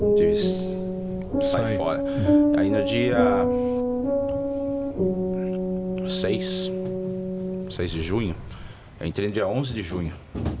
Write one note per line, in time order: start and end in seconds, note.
0.00 0.40 G#3
0.40 1.31 F#3
1.33 2.24 C#4
2.25 2.68 D4
2.68 3.14 C#4
3.16 4.03 B3
4.03 4.94 C#4
4.98 7.70 F#3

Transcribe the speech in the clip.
de sair Sai. fora. Aí no dia 6, 6 de junho, eu entrei no dia 11 de junho.